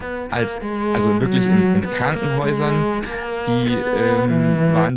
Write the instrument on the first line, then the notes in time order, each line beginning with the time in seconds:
cello
0.00 B3
0.31 A#3
0.61 G#3
1.21 F#3
1.84 B3
2.13 A#3
2.42 G#3
3.04 A#3
3.68 B3
4.29 E3